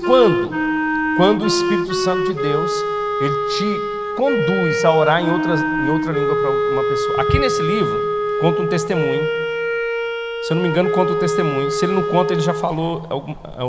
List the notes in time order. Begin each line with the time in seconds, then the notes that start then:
0.00 F4
0.48 D#4
1.40 F4
1.86 F#4
2.34 G#4
4.23 A#4
5.17 D#4
6.10 G#4
8.92 A#4
10.80 G#4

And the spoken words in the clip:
Quando? Quando o Espírito Santo de Deus, ele te conduz a orar em outra, em outra língua para uma pessoa. Aqui nesse livro, conta um testemunho se eu não me engano, conta o testemunho. Se ele não conta, ele já falou, é o